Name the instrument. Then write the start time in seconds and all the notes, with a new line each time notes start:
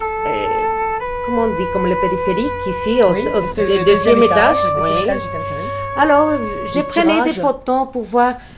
flute
0.00 A4
0.99 B4
3.57 C#5
4.04 D5
5.09 C#5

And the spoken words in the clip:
Euh, comment on dit, comme le périphérique ici, au, deuxième, étage. étage, périphérique. Alors, je prenais des photos pour voir